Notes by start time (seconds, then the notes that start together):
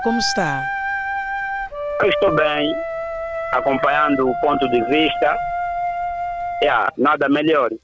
0.00 G5
1.70 D5
2.54 E5
4.24 F5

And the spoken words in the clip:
Como está? Eu estou bem, acompanhando o ponto de vista. Yeah, nada melhor.